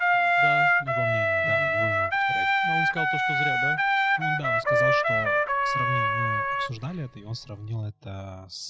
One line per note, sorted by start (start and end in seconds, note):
0.00 0.84 F5
0.86 2.11 E5
2.11 2.94 G5
2.95 3.77 F#5
3.77 4.19 G5
4.20 4.41 F#5
4.43 4.64 E5
4.65 5.03 D5
5.03 5.24 E5
5.25 5.46 D5
5.47 6.73 C#5